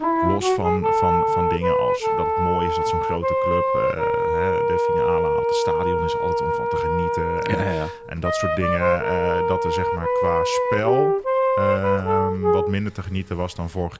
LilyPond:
\new Staff \with { instrumentName = "saxophone" } { \time 4/4 \tempo 4 = 150 e'4 fis'8 gis'8 a'2 | b'4 a'2. | c''2 ais'2~ | ais'1~ |
ais'1~ | ais'8 dis''4 d''8 c''8 ais'4.~ | ais'4 b'2 g'4 | c''4. b'8 a'4 gis'4 | }